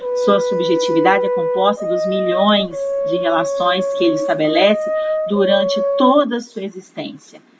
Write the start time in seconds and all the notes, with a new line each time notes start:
0.00 B4
1.77 D#5
2.69 C#5
4.43 D#5
5.33 C#5